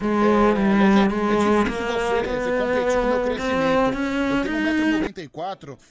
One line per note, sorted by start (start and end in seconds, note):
0.00 0.56 G#3
0.56 1.10 G3
1.10 1.66 G#3
1.68 2.24 A#3
2.25 3.37 B3
3.38 3.93 C4
3.93 4.46 C#4
4.46 5.02 D#4